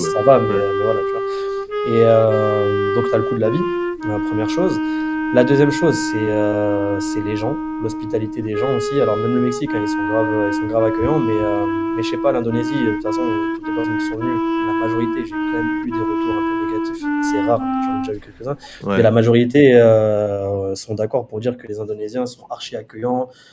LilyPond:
\new Staff \with { instrumentName = "clarinet" } { \time 4/4 \tempo 4 = 106 g'2. gis'4 | g'2 f'4 dis'4~ | dis'1~ | dis'2. gis'4~ |
gis'4 dis'2 e'4~ | e'2 dis'4 e'4 | dis'4 e'2 dis'4 | e'2 d'4 c'4 | }